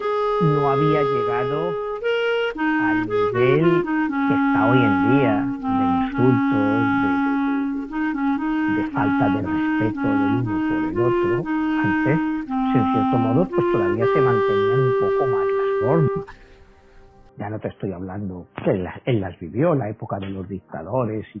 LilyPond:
\new Staff \with { instrumentName = "clarinet" } { \time 4/4 \tempo 4 = 118 gis'1 | ais'4 dis'4 gis'8 fis'8 f'8 dis'8 | cis'2. c'4 | cis'2.~ cis'8 dis'8 |
cis'8 dis'4 cis'4 dis'4 cis'8~ | cis'8 dis'4 f'4 dis'4.~ | dis'8 c'2 f'4 g'8~ | g'1 | }